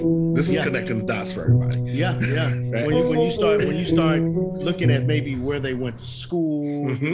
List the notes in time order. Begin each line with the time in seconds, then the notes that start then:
0.00 E3
0.45 F#3
1.46 B2
2.91 B3
3.14 A#3
3.36 G#3
3.60 F#3
3.87 E3
4.34 F#3
4.82 B2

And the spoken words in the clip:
This is Yeah. connecting the dots for everybody. yeah, yeah. Right. When you when you start when you start looking at maybe where they went to school, Mhm.